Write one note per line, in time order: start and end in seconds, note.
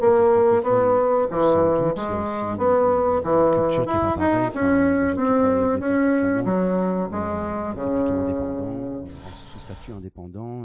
0.00 0.62 A#3
0.62 1.27 B3
1.30 1.95 E3
1.95 2.57 G#3
2.57 3.22 B3
3.23 3.85 E3
3.85 4.17 E4
4.18 4.51 D#4
4.54 5.16 C#4
5.16 5.79 C4
5.79 6.44 C#4
6.45 7.09 F#3
7.11 7.75 G#3
7.75 9.04 C#3